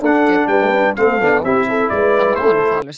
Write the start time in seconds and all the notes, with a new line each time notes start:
0.00 D4 A4 F#5
0.47 G3 B4 G5
0.95 A3 C4 A4 F5
1.20 B3 D4
1.43 C4 E4 G4 E5
1.69 A4
1.88 G#3 B4 D5
2.34 A3 A4 C5